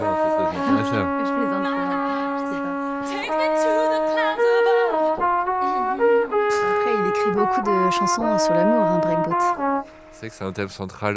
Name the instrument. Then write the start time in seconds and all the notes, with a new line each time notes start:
trombone
0.00 D#4
0.54 C#4
3.28 D#4
4.36 A#4
4.90 D#4
5.19 F4
5.46 F#4
5.99 A#4
6.31 G#4
7.36 F#4
7.65 F4
8.21 D#4
9.30 F4
9.57 C#4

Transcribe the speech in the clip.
non, ça se résume pas à ça. Je plaisante, je. Je sais pas. Mhm. Après il écrit beaucoup de chansons sur l'amour, hein, Breakboat. C'est que c'est un thème central